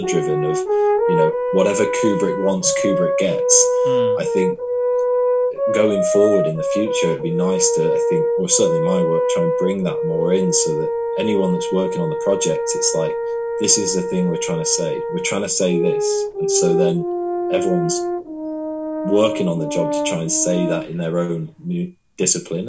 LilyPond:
\new Staff \with { instrumentName = "horn" } { \time 4/4 \tempo 4 = 92 fis'4 gis'8 ais'8 b'2 | cis''4 b'4. ais'8 b'4~ | b'8 cis''8 dis''4 cis''8 b'8 ais'4~ | ais'4 b'2 ais'4~ |
ais'1~ | ais'1 | gis'4 g'4 f'2 | dis'2 d'4 dis'4 | }